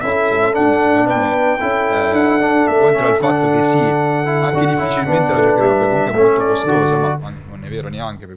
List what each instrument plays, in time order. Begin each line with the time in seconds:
0.00 tuba C#4, trombone E4, horn A4, trumpet E5
0.52 trombone D4, tuba D4, trumpet F#5
1.05 tuba B3, horn B4, trumpet G5
1.60 tuba C#4, trombone E4, horn A4
2.12 tuba D4, trumpet F#5
2.40 trombone D4
2.67 tuba A3, trumpet E5
2.92 trombone C#4
3.19 tuba D3, trombone D4, trumpet F#5
4.25 trombone E4
4.54 tuba D4, trombone F#4
4.78 tuba C#4, trombone E4
5.05 tuba B3, trombone D4, horn B4
5.34 tuba A3
5.58 tuba G3, trumpet E5
6.11 tuba A3, horn A4
6.17 trombone C#4
6.39 trumpet D5
6.63 tuba D3, trombone F#4